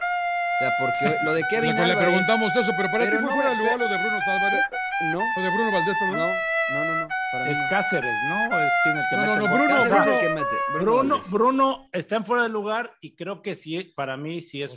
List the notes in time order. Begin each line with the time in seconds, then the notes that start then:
0.00 F5
1.40 F#5
3.29 A5
3.78 F#5
4.20 G5
4.72 F#5
4.91 G5
5.18 A5
6.12 E5
7.09 F#5
8.01 G#5
8.50 F5
8.94 F#5
9.43 F5
9.93 D#5
10.38 C#5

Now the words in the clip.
O sea, porque lo de Kevin Le, le Álvarez... preguntamos eso, pero para Pero ti no fuera me- lugar lo de Bruno Álvarez, No, lo de Bruno Valdés, perdón. no, no, no, no, para mí Es no. Cáceres, ¿no? Es quien el que No, mete no, no. Bruno, Cáceres es Bruno- el que mete. Bruno. Bruno está en fuera de lugar y creo que sí, para mí sí es O